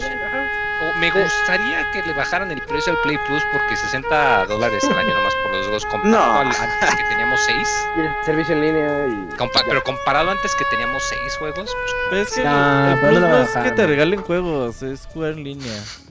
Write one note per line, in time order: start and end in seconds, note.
0.00 2.67 G#4
2.68 3.12 A#4
3.12 4.02 G#4
4.03 4.47 A#4
4.49 5.80 C5
5.80 9.39 G#4
9.41 9.84 C5
9.84 11.63 C#5
11.66 12.31 B4
12.31 14.32 A4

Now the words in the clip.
también, ajá. O me gustaría que le bajaran el precio al Play Plus porque 60 dólares al año nomás por los juegos comparado No. al antes que teníamos 6. Y el servicio en línea y. Compa- ya. pero comparado antes que teníamos 6 juegos, pues como es que el, el pero plus no es que te ¿no? regalen juegos, es jugar en línea.